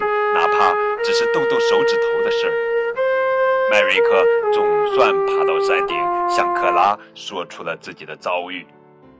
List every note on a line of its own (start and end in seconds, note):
0.00 0.98 G#4
0.98 2.95 A#4
2.95 3.93 C5
3.94 4.43 A#4
4.43 4.90 G#4
4.90 5.88 G4
5.88 6.87 F4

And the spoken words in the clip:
哪怕只是动动手指头的事儿。麦瑞克总算爬到山顶，向克拉说出了自己的遭遇。